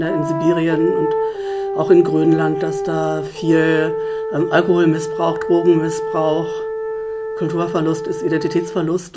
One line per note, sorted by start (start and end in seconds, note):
0.00 0.67 E4
0.69 1.33 A4
1.33 3.33 G4
3.34 8.99 A4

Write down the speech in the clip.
der, in Sibirien und auch in Grönland, dass da viel ähm, Alkoholmissbrauch, Drogenmissbrauch, Kulturverlust ist Identitätsverlust